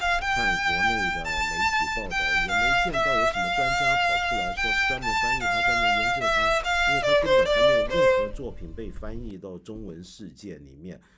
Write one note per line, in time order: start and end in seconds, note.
0.00 0.21 F5
0.21 1.24 G5
1.24 2.07 A5
2.10 2.48 G5
2.48 2.89 F5
2.93 3.33 E5
3.33 4.56 F5
4.56 4.97 G5
5.02 5.40 A5
5.40 6.20 F5
6.20 6.62 E5
6.64 7.03 F5
7.03 7.23 D5
7.25 7.45 C5
7.45 7.86 D5
7.89 8.31 C5